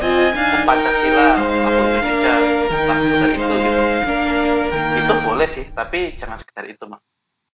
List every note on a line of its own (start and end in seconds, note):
0.00 0.34 C4
0.00 0.33 F4
0.00 0.34 D#5
0.00 0.68 G#5
0.33 0.67 D4
0.33 2.01 D#4
0.33 0.65 F5
0.65 1.34 D#4
0.65 1.33 A#4
0.65 1.35 G5
1.35 2.03 G#3
1.35 2.02 C5
1.35 2.70 F5
2.01 2.70 A#3
2.01 2.69 D4
2.01 3.36 A#4
2.70 3.34 D#3
2.70 4.05 D#4
2.70 3.38 G5
3.34 4.02 G#3
3.34 4.03 C5
3.34 4.70 F5
4.04 4.71 A#3
4.04 4.72 D4
4.04 5.42 A#4
4.70 5.39 D#3
4.70 5.42 A#3
4.70 5.37 G5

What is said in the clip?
aku Pancasila aku Indonesia bukan sekedar itu gitu. Itu boleh sih tapi jangan sekedar itu mah